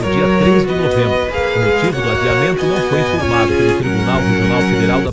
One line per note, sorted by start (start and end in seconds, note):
0.00 0.65 F#3
0.00 1.29 F#4
0.00 0.63 A#4
0.00 0.65 C#5
0.65 1.28 B3
0.65 1.92 B4
0.65 1.31 D#5
1.29 1.61 A#3
1.29 1.92 G#4
1.29 1.91 F5
1.65 1.93 G#3
1.91 2.56 A#3
1.91 3.18 F#4
1.91 2.55 C#5
1.91 2.55 F#5
2.57 3.20 B3
2.57 3.21 D#5
2.57 3.81 G#5
3.20 3.83 C#4
3.20 3.84 F4
3.20 3.48 C#5
3.48 3.80 G#4
3.81 5.07 F#3
3.81 5.07 C#4
3.81 5.07 A#4
3.81 5.07 F#5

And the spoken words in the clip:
o dia 3 de novembro. O motivo do adiamento não foi informado pelo Tribunal Regional Federal da